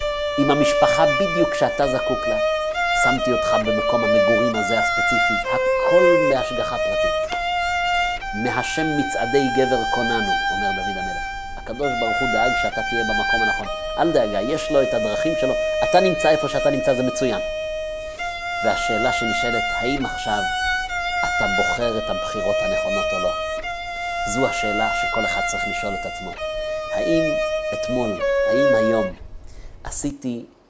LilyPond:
\new Staff \with { instrumentName = "violin" } { \time 4/4 \tempo 4 = 66 d''2 dis''4 f''8 dis''8 | d''4 f''4 c''4 dis''4 | f''4 g''2.~ | g''4 f''4 g''4 dis''4~ |
dis''1 | f''2 fis''4 f''4 | dis''2 f''2~ | f''4 dis''2 cis''4 | }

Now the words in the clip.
עם המשפחה בדיוק שאתה זקוק לה. שמתי אותך במקום המגורים הזה הספציפי, הכל בהשגחה פרטית. מהשם מצעדי גבר קוננו, אומר דוד המלך. הקדוש ברוך הוא דאג שאתה תהיה במקום הנכון. אל דאגה, יש לו את הדרכים שלו. אתה נמצא איפה שאתה נמצא, זה מצוין. והשאלה שנשאלת, האם עכשיו אתה בוחר את הבחירות הנכונות או לא? זו השאלה שכל אחד צריך לשאול את עצמו. האם אתמול, האם היום עשיתי